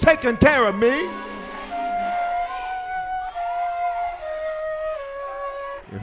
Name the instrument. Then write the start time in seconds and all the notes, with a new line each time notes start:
flute
0.00 C#5
1.69 F5
2.47 F#5
3.33 F5
4.18 D#5
4.96 C#5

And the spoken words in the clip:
taking care of me. If